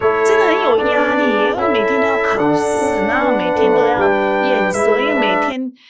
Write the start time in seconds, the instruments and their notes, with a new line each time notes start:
0.00 tuba A3, trombone E4, horn A4, trumpet C#5
0.78 tuba B3, trombone D4, trumpet D5
1.18 horn G#4
1.56 tuba C#4, trombone E4, horn A4, trumpet E5
2.37 tuba D4, trombone D4, trumpet F#5
2.80 tuba C#4
3.13 tuba B3, horn B4
3.55 tuba A3
3.97 tuba G3, trumpet G5
4.72 tuba G#3, trombone E4, trumpet E5
5.15 trombone D4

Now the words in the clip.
真的很有压力，因为每天都要考试，然后每天都要验收，哦、因为每天